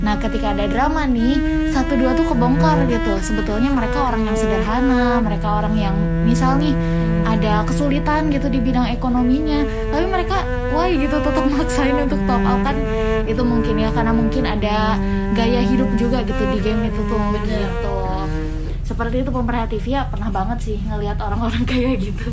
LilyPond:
\new Staff \with { instrumentName = "cello" } { \time 4/4 \tempo 4 = 103 cis'2 dis'4 e'4 | e4 e'8 dis'8 cis'8 b8 a4 | b4 e2.~ | e2.~ e8. a16~ |
a4.~ a16 b4 c'4 b16~ | b8. g4 a4 d4~ d16~ | d4 g2. | c'8 ais8 gis4 ais4 dis4 | }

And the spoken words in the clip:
nah ketika ada drama nih satu dua tuh kebongkar gitu sebetulnya mereka orang yang sederhana mereka orang yang misal nih hmm. ada kesulitan gitu di bidang ekonominya tapi mereka wah gitu tetap maksain untuk top up kan itu mungkin ya karena mungkin ada gaya hidup juga gitu di game itu tuh Bener. gitu seperti itu pemerhati Via pernah banget sih ngelihat orang-orang kayak gitu.